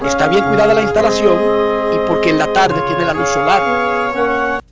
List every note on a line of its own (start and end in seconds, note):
0.00 0.95 C#4
0.00 0.44 C#4
0.00 3.14 G#4
0.00 0.95 F5
0.44 0.93 C#3
0.95 2.66 G#3
0.95 2.65 C4
0.95 2.66 D#5
2.66 3.15 C#3
2.66 3.13 F4
2.66 3.15 C#5
3.13 3.65 C#4
3.13 4.10 G#4
3.13 4.60 C#5
3.13 4.14 F5
3.65 4.14 B3
4.11 4.60 A#3
4.11 4.60 C#4
4.11 4.60 F#5